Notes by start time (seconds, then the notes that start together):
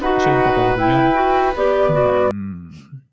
0.00 D#4 F#4 B4 F#5
0.77 E4 G5
1.13 F#4
1.55 B3 G4 D5
1.92 F#4